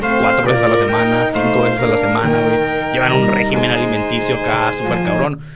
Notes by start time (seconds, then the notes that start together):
0.00 A3 C4 C5 F5
0.45 A#3 F4 A#4 D5
0.88 D#4 G5
1.33 A3 C5 F5
1.78 A#3 D4 A#4
2.22 D#3 D#4 G5
3.08 G3 A#5
3.53 G#3 C5 G#5
4.82 F3 F4
5.03 D#4